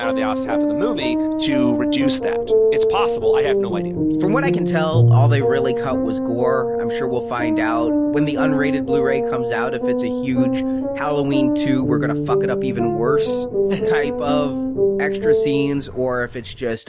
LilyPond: \new Staff \with { instrumentName = "tuba" } { \time 4/4 \tempo 4 = 122 c'4 d'4 dis'4 d'4 | c'8 ais8 a4 ais8 a8 g8 f8 | dis4 f4 ais,4 ais4 | c'4 ais2 dis'4 |
d'4 c'4 ais2 | b4 c'4 cis'4 d'4 | d4 g4 f'8 a8 b8 g8 | a8 b8 c'4 g4 a4 | }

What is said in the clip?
out of the last half of the movie to reduce that. It's possible. I have no idea. From what I can tell, all they really cut was gore. I'm sure we'll find out when the unrated Blu-ray comes out if it's a huge Halloween 2, we're gonna fuck it up even worse type of extra scenes or if it's just